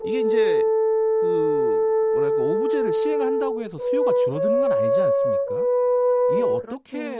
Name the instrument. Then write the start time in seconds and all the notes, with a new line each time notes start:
horn
0.00 A4
3.78 B4
4.31 C#5
5.46 B4